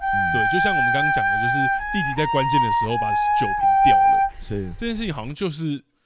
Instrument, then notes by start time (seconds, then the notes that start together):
flute
0.00 G5
1.78 G#5
2.15 A#5
2.88 G#5
3.60 G5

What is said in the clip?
嗯，对，就像我们刚刚讲的，就是弟弟在关键的时候把酒瓶掉了，是这件事情好像就是。